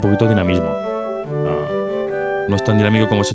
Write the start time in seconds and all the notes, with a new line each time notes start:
0.00 B3 D4 D5 G5
0.22 A3 F#5
0.43 G3 B4 E5
0.82 A3 A4 C#5
1.05 G4
1.24 D3 F#4 A4 D5
1.66 G3 G4 B4
1.87 A3 C5
2.09 B3 D5 G5
2.49 C4 E5 A5
2.92 D4 F#4 D5
3.12 C5